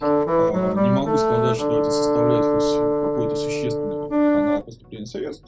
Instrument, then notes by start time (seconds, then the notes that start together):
bassoon
0.00 D3
0.26 E3
0.52 F#3
0.74 G3
1.05 A3
1.57 D3
4.09 D4